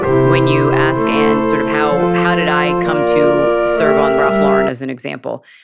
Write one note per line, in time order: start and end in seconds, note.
0.00 0.96 C3
0.00 1.91 E4
0.00 0.94 G4
0.00 2.83 C5
0.96 1.90 A3
0.96 2.82 A4
1.90 2.83 F3
1.90 3.78 F4
2.82 3.75 A#3
2.82 4.69 A#4
2.82 3.77 D5
3.75 4.22 A3
3.75 4.69 G4
3.75 4.69 E5
4.25 4.69 G3